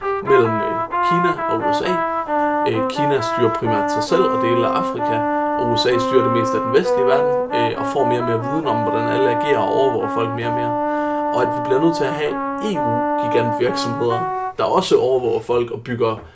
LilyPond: \new Staff \with { instrumentName = "trombone" } { \time 4/4 \tempo 4 = 132 g'8 f'8 e'4 f'4 e'8 d'8 | e'4 d'4 c'8 d'8 e'4 | d'4 c'2 d'4~ | d'4 c'2 b4~ |
b8 d'8 cis'8 d'8 e'8 cis'8 d'4~ | d'2 cis'4 d'4~ | d'2. cis'4 | d'2 cis'4 fis'4 | }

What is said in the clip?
mellem øh, Kina og USA. Øh, Kina styrer primært sig selv og dele af Afrika, og USA styrer det meste af den vestlige verden, øh, og får mere og mere viden om, hvordan alle agerer og overvåger folk mere og mere. Og at vi bliver nødt til at have EU-gigantvirksomheder, der også overvåger folk og bygger